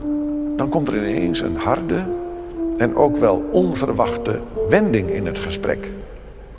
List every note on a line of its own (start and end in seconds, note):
0.00 1.00 D4
1.00 2.00 E4
2.05 2.54 F4
2.54 3.03 E4
3.03 3.53 D4
3.53 4.00 C4
4.00 4.50 A#3
4.54 5.03 A3
5.03 6.01 G3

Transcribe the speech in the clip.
dan komt er ineens een harde en ook wel onverwachte wending in het gesprek.